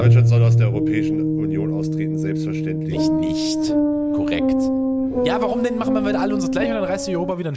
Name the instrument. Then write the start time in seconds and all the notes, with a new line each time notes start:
tuba
0.00 A#2
0.71 D#3
2.95 D#4
3.68 D4
4.38 C4
5.14 B3
5.84 C4
6.59 C#4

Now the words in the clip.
Deutschland soll aus der Europäischen Union austreten, selbstverständlich Ich nicht. Korrekt. Ja, warum denn machen wir alle uns gleich und dann reißt die Europa wieder ein